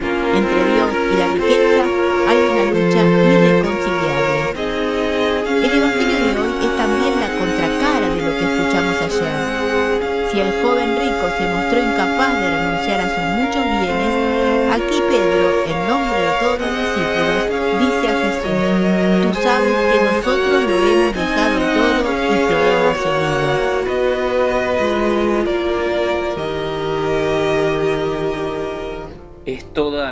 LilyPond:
<<
  \new Staff \with { instrumentName = "violin" } { \time 4/4 \tempo 4 = 66 ais'4. c''8 cis''4 c''4 | cis''4 dis''4 f''4 fis''4~ | fis''4 f''4 fis''4 f''4~ | f''1~ |
f''16 cis''4 f''4 fis''4 f''8.~ | f''16 dis''4 gis''4 fis''8 ais''8 gis''8 fis''16~ | fis''16 f''4 fis''4 dis''4.~ dis''16 | d''4 dis''2. | }
  \new Staff \with { instrumentName = "violin" } { \time 4/4 f'4 ais'8 a'8 ais'4 a'4 | ais'4 gis'2 fis'4 | gis'1~ | gis'2~ gis'8. ais'8 c''8.~ |
c''16 ais'4 cis''4 dis''4 cis''8.~ | cis''4~ cis''16 c''4 cis''4 dis''8.~ | dis''16 cis''2 b'4.~ b'16 | ais'1 | }
  \new Staff \with { instrumentName = "viola" } { \time 4/4 cis'8 dis'8 f'2.~ | f'4 dis'4 cis'8 c'8 cis'4 | dis'4 cis'4 gis4 cis'4~ | cis'2.~ cis'16 c'8.~ |
c'16 f'4 ais'4 gis'4.~ gis'16~ | gis'16 ais'4 gis'4 fis'8 f'8 dis'8.~ | dis'16 gis'4 fis'2 f'8.~ | f'4 g'2. | }
  \new Staff \with { instrumentName = "cello" } { \time 4/4 ais8 c'8 cis'8 c'8 ais4 f4 | ais4 c'4 cis'4 ais4 | c'4 cis'4 c'4 cis'4~ | cis'2.~ cis'16 a8.~ |
a16 ais2 c'4 cis'8.~ | cis'16 fis4 gis4 ais4 c'8.~ | c'16 cis'8 b8 ais4 b4 gis8. | ais4 dis2. | }
>>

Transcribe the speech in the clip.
Entre Dios y la riqueza hay una lucha irreconciliable. El Evangelio de hoy es también la contracara de lo que escuchamos ayer. Si el joven rico se mostró incapaz de renunciar a sus muchos bienes, aquí Pedro, en nombre de todos los discípulos, dice a Jesús, Tú sabes que nosotros lo hemos dejado todo y te hemos seguido. Es toda